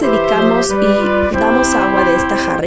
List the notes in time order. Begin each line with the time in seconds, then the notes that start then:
0.00 E3 G4 C5 E5
0.32 F3
0.68 G3 B4 D5
0.97 F4
1.32 C3 E4 G4 C5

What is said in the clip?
dedicamos y damos agua de esta jarra